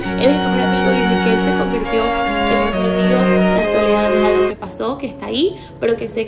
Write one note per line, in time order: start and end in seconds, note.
0.00 1.81 F#3
0.00 2.71 C#4
0.00 1.83 A#4
0.00 1.79 F#5
1.81 2.25 A#3
1.81 3.18 C#5
1.81 2.72 F5
2.27 2.71 G#3
2.72 3.59 F#3
2.72 3.61 A#4
2.72 4.51 D#5
3.18 3.38 C5
3.38 3.60 A#4
3.59 4.49 G#3
3.59 4.06 G#4
3.59 4.51 C5
4.06 4.51 F#4